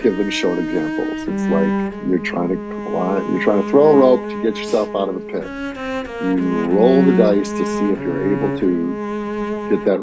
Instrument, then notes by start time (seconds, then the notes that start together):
cello
0.00 D#4
1.27 G3
1.91 G#3
5.43 C#4
5.75 C4
6.05 A#3
6.39 G#3
6.69 F#3
7.31 G#3
7.96 C#3
8.61 G#3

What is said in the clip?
give them short examples. It's like you're trying to climb, you're trying to throw a rope to get yourself out of a pit. You roll the dice to see if you're able to get that